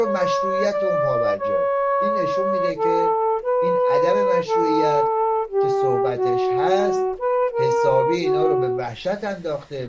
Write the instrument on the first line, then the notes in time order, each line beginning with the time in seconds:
saxophone
0.00 C#5
0.69 D5
1.37 C#5
2.73 A4
3.42 B4
4.44 A4
5.47 G4
6.13 F#4
7.18 B4
7.50 A#4
8.18 F#4